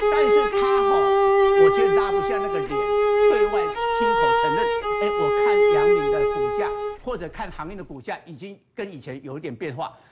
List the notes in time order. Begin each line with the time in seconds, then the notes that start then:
0.00 G#4
0.52 G4
2.70 G#4
3.74 A#4
4.81 G#4